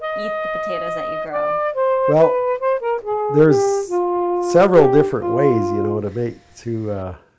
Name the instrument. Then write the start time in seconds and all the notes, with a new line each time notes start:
saxophone
0.00 D#5
1.31 D5
1.73 C5
2.16 B4
2.59 C5
2.79 A#4
3.02 G#4
3.44 G4
3.85 F4
4.70 G4
5.17 F4